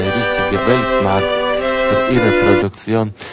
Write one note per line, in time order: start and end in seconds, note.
0.00 0.53 B3
0.00 2.12 G4
0.00 0.53 D5
0.00 0.53 G5
0.53 1.05 C4
0.53 1.07 C5
0.53 1.06 E5
1.05 1.57 B3
1.05 1.61 D5
1.05 1.60 D5
1.57 2.10 C4
1.57 2.13 C5
1.57 2.13 E5
2.13 2.62 D4
2.13 2.62 F4
2.13 2.62 B4
2.13 2.62 F5